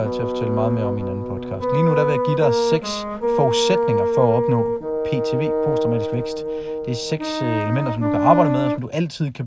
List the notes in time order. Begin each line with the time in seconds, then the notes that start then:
0.00 B2
1.59 B3
2.39 A#3
2.81 G#3
3.20 A#3
4.79 D#3
7.18 D#4
7.99 D4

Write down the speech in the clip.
jeg til at fortælle meget mere om i en anden podcast. Lige nu der vil jeg give dig seks forudsætninger for at opnå PTV, posttraumatisk vækst. Det er seks øh, elementer, som du kan arbejde med, og som du altid kan